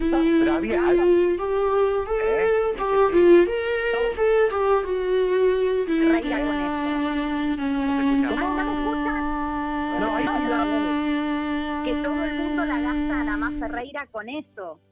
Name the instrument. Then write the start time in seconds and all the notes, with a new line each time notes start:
viola
0.00 E4
0.69 F4
1.38 G4
2.06 A4
2.78 G4
3.12 F4
3.46 A#4
4.16 A4
4.50 G4
4.83 F#4
5.87 E4
6.22 D4
7.58 C#4
8.27 D4